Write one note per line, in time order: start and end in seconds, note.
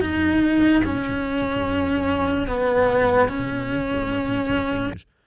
0.00 0.82 D#4
0.84 2.47 C#4
2.47 3.28 B3
3.28 4.92 C#4